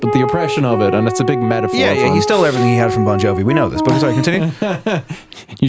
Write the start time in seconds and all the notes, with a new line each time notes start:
0.00 G#4
0.65 F#4
1.90 G#4
2.49 F#4
3.42 E4
3.71 D#4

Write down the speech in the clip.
but the oppression of it, and it's a big metaphor. Yeah, yeah, he stole everything he had from Bon Jovi. We know this, but sorry, continue. New